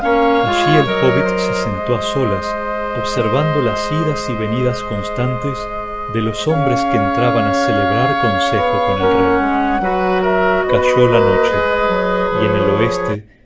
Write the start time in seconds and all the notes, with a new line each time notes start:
0.00 A#3 C#4 C#5 F5
0.45 G#3 F4
0.85 F#3 A#4 D#5
1.24 C5
1.67 G#3 G#4
6.48 C#4 C#5 F5
8.55 B3
8.97 A#3 C#4 F#5
9.39 G#3
9.80 F#3 F#4 B4
10.22 A#4 E5
10.62 B3 B4 D#5
11.09 A#3
11.48 G#3 G#4
11.88 F#3
12.31 F3 C#5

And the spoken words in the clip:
Allí el hobbit se sentó a solas, observando las idas y venidas constantes de los hombres que entraban a celebrar consejo con el rey. Cayó la noche, y en el oeste